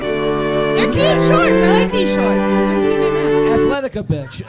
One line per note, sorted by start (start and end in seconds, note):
0.00 0.95 D3
0.00 0.92 A3
0.00 0.95 F#4
0.00 0.94 D5
0.92 1.42 E3
0.92 1.86 E4
0.92 1.42 G4
0.92 1.87 C5
1.42 1.89 F#3
1.42 1.89 A4
1.89 2.82 G3
1.89 3.74 D4
1.89 2.81 B4
1.89 2.33 B4
2.33 3.27 G4
2.81 3.74 D3
2.81 3.74 A4
3.30 3.74 F#4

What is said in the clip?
They're cute a- shorts. I like these shorts. It's from TJ Maxx. Athletica, bitch.